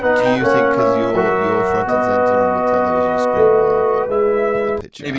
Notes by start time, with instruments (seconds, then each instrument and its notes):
0.00 tuba B3, trombone D#4, horn B4, trumpet F#5
0.24 trumpet G5
0.37 tuba A#3, trombone C#4, horn C#5, trumpet F#5
0.77 trumpet E5
1.13 tuba F#3, trombone F#4, horn A#4
1.86 tuba B3, horn B4, trumpet D#5
3.35 tuba A3
4.07 tuba G#3, trombone E4, trumpet E5